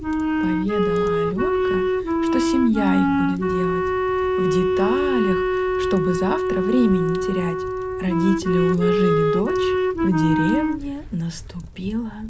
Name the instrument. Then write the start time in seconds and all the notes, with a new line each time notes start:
clarinet
0.00 D#4
0.65 G#4
1.35 F#4
2.03 E4
2.70 C#4
3.38 F#4
8.07 E4
8.41 F#4
8.77 G#4
9.43 F#4
9.94 E4
10.09 D#4